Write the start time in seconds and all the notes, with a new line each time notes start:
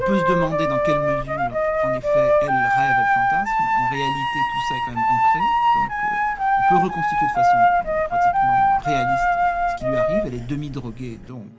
0.00 C5
0.50 D5
1.27 D#5
1.37 F5
1.51 D#5
2.02 D5
2.47 G5
3.44 A5
3.93 A#5
4.94 A5
5.38 A#5
5.88 G#5
6.37 G5
6.88 G#5
7.35 F5
7.84 D#5
8.09 F5
8.32 G5
8.83 F5
9.80 D#5